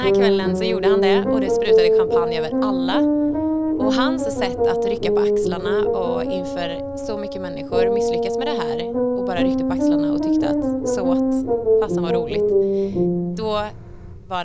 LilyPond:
\new Staff \with { instrumentName = "tuba" } { \time 4/4 \tempo 4 = 144 g4 fis4 g4 c'8 ais8 | a4 ais4 c'4 d'4 | dis'4 c'4 cis'8 b8 ais4 | gis4 fis8 gis8 ais8 b8 cis'4~ |
cis'2~ cis'8 ais4.~ | ais4. b4 c'4 d'8~ | d'8 dis'8 d'8 c'8 b8 c'4 ais8 | a8 f8 ais8 gis8 g4 f4 | }